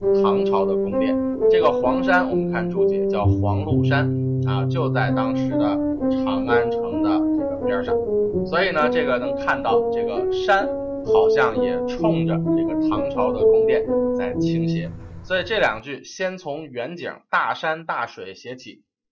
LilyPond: \new Staff \with { instrumentName = "tuba" } { \time 4/4 \tempo 4 = 130 g2 c'4 a8 b8 | c'4 f4 g4 g,4 | c2. c'4 | d'4 c'4 ais4 dis'4 |
cis'8 b8 ais8 gis8 fis4 b4 | cis'4 ais4 fis'4 cis'4 | a4 b4 e4 e'8 dis'8 | cis'8 b8 a4 b4 e4 | }